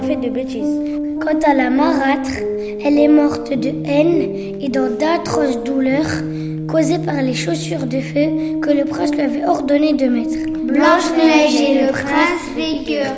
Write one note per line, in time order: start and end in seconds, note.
0.00 0.58 C4
0.58 1.16 D4
1.16 1.74 D#4
1.77 2.34 C4
2.34 2.93 G#3
2.95 3.52 A#3
3.52 4.11 D#3
4.11 4.70 G3
4.70 5.28 G#3
5.30 5.89 A#3
5.89 8.21 D#3
8.21 8.95 D#4
8.98 10.15 D4
10.15 11.30 D#4
11.30 11.89 D4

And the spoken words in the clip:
fait de bêtises. Quant à la marâtre, elle est morte de haine et dans d'atroces douleurs causées par les chaussures de feu que le prince lui avait ordonné de mettre. Blanche-Neige et le prince vécurent